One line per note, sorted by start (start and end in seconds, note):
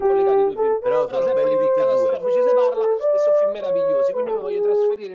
0.00 0.54 G4
0.55 0.82 A4
0.82 1.10 B4
1.11 2.20 C5
2.20 2.73 B4
2.73 3.00 A4
3.00 3.55 D5
3.59 4.13 C#5
4.13 4.27 B4
4.27 4.40 A4
4.41 4.96 G#4